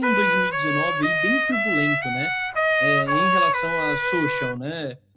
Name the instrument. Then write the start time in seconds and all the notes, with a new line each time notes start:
trumpet
0.02 B4
0.51 C#5
1.02 D#5
1.52 E5
2.02 F#5
2.55 D#5
3.06 C#5
3.53 B4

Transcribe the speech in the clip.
um 2019 aí bem turbulento, né? É, em relação a social, né?